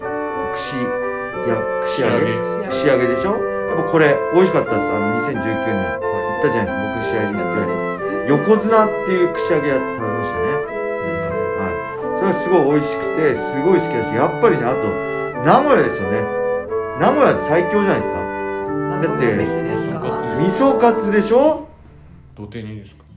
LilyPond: <<
  \new Staff \with { instrumentName = "trumpet" } { \time 4/4 \tempo 4 = 90 d''1 | e''4 d''4 c''4 f''4 | g''4 a''4 g''4 f''8 e''8 | d''4 e''4 c''4 d''4 |
e''4 c''4 d''4 e''4 | fis''2 e''4 d''4~ | d''4 cis''4 d''4 b'4 | a'4 g'4 fis'4 e'4 | }
  \new Staff \with { instrumentName = "horn" } { \time 4/4 a'4 b'4 c''4 b'4 | c''4 b'4 c''8 b'8 a'4 | c''2~ c''8 ais'8 a'4 | b'2~ b'8 a'8 gis'8 a'8 |
b'4. a'4 gis'8 a'4~ | a'2~ a'8 g'8 fis'4 | b'4 a'2~ a'8 g'8~ | g'8 fis'8 e'4 d'2 | }
  \new Staff \with { instrumentName = "trombone" } { \time 4/4 fis'4. g'8 a'2 | g'4. f'8 e'4 f'4 | e'4 f'4 e'4 c'4 | g'8. f'16 e'2 f'4 |
e'2 d'4 cis'4 | d'2 cis'4 d'8 cis'8 | b4 e'4 d'2~ | d'8. c'16 b8 a16 g16 a2 | }
  \new Staff \with { instrumentName = "tuba" } { \time 4/4 d'8 cis'8 b4 fis4 f4 | c'4 g4 a4 d'4 | c'8 ais8 a8 ais8 c'8 g8 f4 | g4 gis4 a8 c'8 b8 a8 |
gis8 e8 a4 b4 a8 g8 | fis8 e8 d4 a4 b8 a8 | gis4 a8 g8 fis4 g4 | d4 e4 fis8 g8 a4 | }
>>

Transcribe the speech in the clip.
串や串揚げ？串揚げ。串揚げでしょ？やっぱこれ美味しかったです。あの2019年はい。行ったじゃないですか。僕試合で行って。横綱っていう串揚げ屋食べましたね。なんか。へはい。それがすごい美味しくてすごい好きだしやっぱりねあと名古屋ですよね。名古屋最強じゃないですか。名古屋飯です味噌カか？ツ味噌カツでしょ？土手にですか？